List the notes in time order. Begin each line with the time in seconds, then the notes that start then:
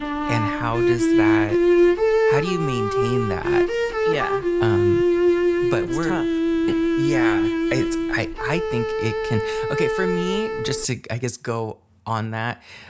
0.00 D4
0.74 F4
0.98 E4
1.50 F4
1.97 A4
2.43 G4
3.44 F4
3.68 A#4
3.92 A4
4.18 G4
4.42 F4
5.87 E4
8.37 A4